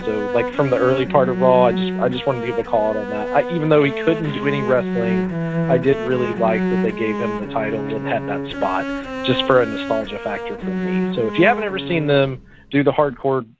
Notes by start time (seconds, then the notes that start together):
0.00 B3
0.53 C#4
1.06 F#3
2.13 A#3
2.65 B3
3.70 A3
4.26 G#3
4.76 F#3
5.30 E3
5.84 A3
6.11 G#3
6.36 F#3
6.90 G#3
7.44 C#3
8.52 C#4
9.04 C4
9.52 C#4
10.05 A#3
10.62 F#3
11.15 G#3
11.69 C#3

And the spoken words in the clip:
So like from the early part of Raw, I just I just wanted to give a call out on that. I, even though he couldn't do any wrestling, I did really like that they gave him the title and had that spot just for a nostalgia factor for me. So if you haven't ever seen them do the hardcore